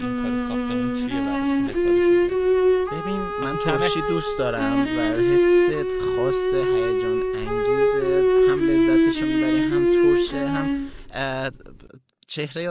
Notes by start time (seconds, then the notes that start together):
0.00 B3
1.10 C#4
1.75 F4
2.29 F#4
2.86 G#4
4.57 C#4
4.85 D#4
5.15 F4
5.73 F#4
7.46 G#4
8.01 F#4
8.59 E4
9.14 D#4
9.70 F4
10.30 C#4